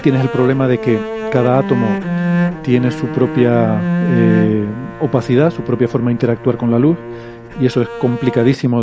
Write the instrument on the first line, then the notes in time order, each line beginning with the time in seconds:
cello
0.00 A#3
0.53 A3
1.51 G3
2.03 F3
2.52 D#3
3.52 F3
4.51 A#2
7.52 A#3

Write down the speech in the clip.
tienes el problema de que cada átomo tiene su propia eh, opacidad, su propia forma de interactuar con la luz, y eso es complicadísimo